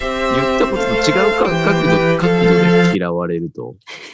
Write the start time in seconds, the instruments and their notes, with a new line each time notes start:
0.00 cello C4, viola G4, violin C5 E5
0.73 cello A3, viola A4, violin F5
1.44 cello E3, viola G4, violin G5
1.83 violin B4
2.21 cello F3, viola A4, violin A4 F5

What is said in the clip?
言ったことと違うか角度、角度で嫌われると、